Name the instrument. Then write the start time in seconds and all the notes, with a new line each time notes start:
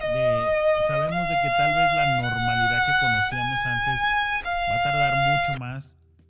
violin
0.00 D#5
1.11 F5
2.22 F#5
3.31 G#5
4.44 F5